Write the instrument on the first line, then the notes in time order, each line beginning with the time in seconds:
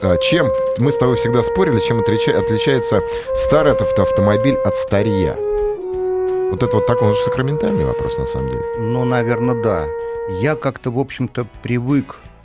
horn
0.00 C5
0.80 A#4
3.25 C5
4.93 A#4
5.34 G#4
5.77 F#4
6.57 B4
7.40 A#4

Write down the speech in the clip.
А Чем, мы с тобой всегда спорили, чем отлича- отличается старый авто- автомобиль от старья? Вот это вот такой, он же сакраментальный вопрос, на самом деле. Ну, наверное, да. Я как-то, в общем-то, привык,